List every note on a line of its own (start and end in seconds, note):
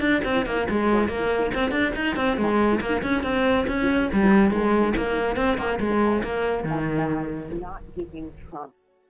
0.00 0.21 D4
0.24 0.45 C4
0.46 0.67 A#3
0.69 1.08 G#3
1.08 1.51 A#3
1.54 1.71 C4
1.71 1.92 D4
1.95 2.15 D#4
2.15 2.37 C4
2.37 2.80 G#3
2.80 3.02 A#3
3.02 3.23 C#4
3.23 3.66 C4
3.67 4.10 C#4
4.12 4.50 G3
4.50 4.93 G#3
4.96 5.36 A#3
5.36 5.57 C4
5.57 5.79 A#3
5.80 6.22 G#3
6.23 6.64 A#3
6.64 7.49 D#3